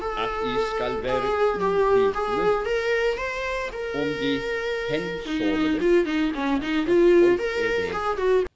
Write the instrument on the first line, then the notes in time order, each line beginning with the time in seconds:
viola
0.00 A4
1.08 G#4
1.60 G4
2.14 G#4
2.65 A#4
3.17 C5
3.72 A#4
5.25 D#4
5.80 F4
6.05 D#4
6.34 C#4
6.61 D#4
6.86 F4
7.38 A#4
7.92 G#4
8.17 F#4